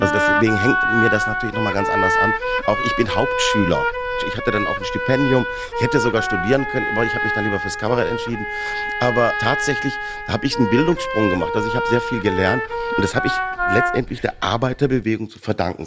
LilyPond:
\new Staff \with { instrumentName = "oboe" } { \time 4/4 \tempo 4 = 137 d'4 fis'2~ fis'8 b'8 | a'4. b'8 cis''4 b'4~ | b'8 ais'8 b'4 cis''4 b'4~ | b'4 ais'4 fis'4 gis'4~ |
gis'2 ais'4 gis'4~ | gis'1 | ais'4 c''4 ais'2 | a'4 ais'4 fis'4 f'4 | }